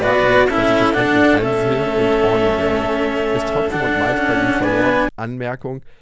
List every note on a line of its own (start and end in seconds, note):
0.00 0.48 B3
0.00 0.48 F#4
0.00 0.46 B4
0.00 0.47 D5
0.48 0.94 C#4
0.48 0.93 E4
0.48 4.61 A4
0.48 0.93 E5
0.93 1.38 D4
0.93 1.41 D4
0.93 1.39 F#5
1.38 3.71 A3
1.38 3.69 C#4
1.38 3.70 E5
3.70 4.17 D4
3.70 5.09 D4
3.70 4.63 F#5
4.17 4.63 C#4
4.61 5.09 B3
4.61 5.07 B4
4.61 5.09 G#5